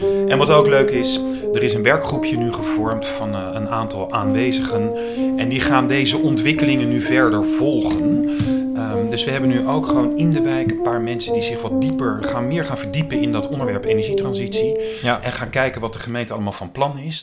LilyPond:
\new Staff \with { instrumentName = "tuba" } { \time 4/4 \tempo 4 = 128 g4 gis4 c'4 gis4 | cis'8 dis'8 f'8 dis'8 cis'2~ | cis'4 c'4 ais4 c'4 | d'4 dis'4 d'4 dis'4~ |
dis'4 d'4 c'4 ais4 | c'4 d'4 e'4 f'4 | ais4 c'4 cis'2 | d'8 cis'8 b8 a8 g4 a4 | }